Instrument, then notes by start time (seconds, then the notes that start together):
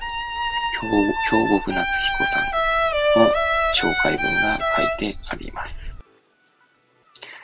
violin
0.00 A#5
0.81 A5
1.69 G5
2.52 E5
2.92 D5
3.34 E5
3.76 F#5
4.17 G5
4.59 E5